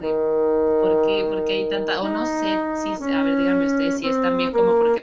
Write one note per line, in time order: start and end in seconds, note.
0.00 2.00 D#3
2.01 3.00 D#4
3.00 4.00 C#4
4.01 4.51 C4
4.52 4.98 A#3